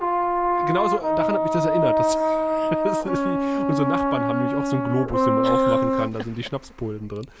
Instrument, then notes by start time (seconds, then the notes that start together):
trombone
0.00 F4
1.01 D#4
3.05 C#4
5.08 C4